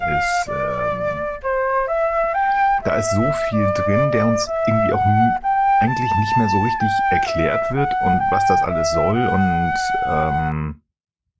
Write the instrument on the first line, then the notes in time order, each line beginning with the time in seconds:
flute
0.00 F5
0.46 D5
1.43 C5
1.87 E5
2.34 G5
2.81 E5
3.51 D5
4.46 E5
4.91 F#5
5.42 G5
5.86 A5
6.79 G5
7.26 E5
7.74 F#5
8.19 G5
8.67 E5
9.13 F#5